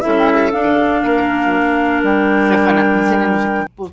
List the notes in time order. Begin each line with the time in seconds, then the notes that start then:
0.00 C#4 E4 A4 E5
0.51 D4 F5
1.02 A#3 A#4
2.03 G3 G5